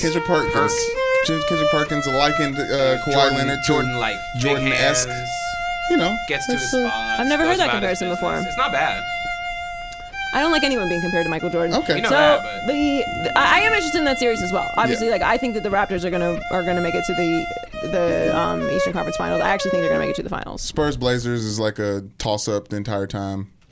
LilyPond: \new Staff \with { instrumentName = "violin" } { \time 4/4 \tempo 4 = 95 ais'4. c''8 d''4 e''4 | f''2. dis''4 | f''2 g''2 | f''1 |
g''4 gis''4 f''2~ | f''1~ | f''4. dis''8 f''2 | dis''4. cis''8 dis''4 cis''4 | }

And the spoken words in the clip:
Kendrick Perkins. Kendrick Perkins likened uh, Kawhi Jordan, Leonard to Jordan like Jordan esque. esque. You know, Gets to that's, his uh, spot. I've never heard that comparison before. It's not bad. I don't like anyone being compared to Michael Jordan. Okay. You know so that, but- the, the- I I am interested in that series as well. Obviously, Yeah. like I think that the Raptors are gonna are gonna make it to the the um, Eastern Conference Finals. I actually think they're gonna make it to the finals. Spurs Blazers is like a toss up the entire time.